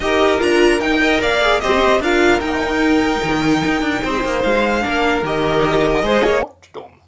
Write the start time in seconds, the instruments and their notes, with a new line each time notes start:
0.00 cello D#4, viola G4, violin A#4 D#5
0.39 cello D4, viola F4, violin A#5
0.80 cello D#4, viola D#4, violin G5
1.00 viola A#4, violin D#5
1.21 cello A#3, violin D5 F5
1.41 viola G#4
1.60 cello C4, viola G4, violin C5 D#5
2.00 cello D4, viola F4, violin A#4 F5
2.40 cello D#4, viola D#4, violin G5
3.23 cello D#3
3.65 cello D#4
3.81 cello D4
4.03 cello C4, violin C5
4.24 cello A#3
4.42 cello G#3, violin F5
4.81 cello A#3, viola D4, violin A#4
5.22 cello D#3, viola G4, violin D#5
6.01 cello G#3, viola G#4, violin C5
6.23 cello A#3, violin C#5